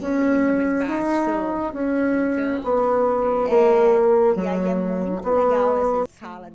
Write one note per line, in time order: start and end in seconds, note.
0.00 0.87 C#4
0.87 1.73 D#4
1.73 2.60 C#4
2.63 3.49 B3
3.49 4.35 A#3
4.35 5.22 F#3
5.23 6.06 B3